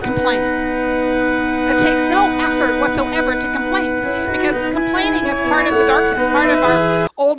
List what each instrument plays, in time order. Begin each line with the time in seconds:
0.00 tuba B3, cello D#4, oboe B4, clarinet F#5
4.03 tuba C#4, cello E4
4.26 tuba D#4, cello F#4
4.51 tuba B3, cello D#4
4.72 tuba E4, cello E4, clarinet G#5
4.95 tuba D#4
5.22 tuba C#4, oboe C#5
5.44 tuba B3
5.69 tuba A3, clarinet F#5
6.15 tuba B3, cello D#4, oboe B4
6.41 clarinet E5
6.62 tuba E3, cello G#4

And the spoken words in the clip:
complain. It takes no effort whatsoever to complain because complaining is part of the darkness, part of our old